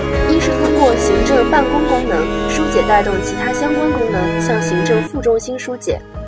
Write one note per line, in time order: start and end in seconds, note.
0.00 1.01 C#3
0.00 3.07 E4
0.00 2.03 G#4
0.00 2.03 C#5
1.01 1.52 C#4
1.56 2.02 B3
2.02 3.04 A#3
2.02 3.05 C#5
2.02 4.09 F#5
3.04 4.06 B3
3.04 4.06 D#4
3.04 5.07 B4
4.06 5.07 E3
4.06 4.57 E4
4.06 5.07 G#5
4.61 5.07 D#4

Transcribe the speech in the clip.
一是通过行政办公功能疏解带动其他相关功能向行政副中心疏解；